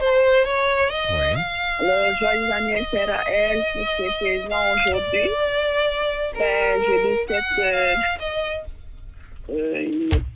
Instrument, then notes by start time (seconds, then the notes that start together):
violin
0.00 C5
0.44 C#5
0.90 D#5
1.35 F5
2.75 D#5
4.50 F5
4.93 D5
6.34 A#4
7.27 F#5
7.72 F5
8.19 D#5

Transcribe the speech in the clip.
Oui. Le joyeux anniversaire à elle pour ses 16 ans aujourd'hui. Ben, je lui souhaite euh, une,